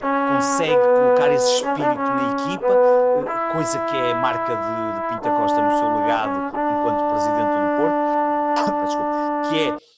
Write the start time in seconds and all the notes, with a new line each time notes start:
0.01 C#4
0.66 B3
1.62 C#4
1.80 D4
1.96 C#4
2.61 B3
3.27 E4
5.22 D4
6.20 C#4
6.55 D4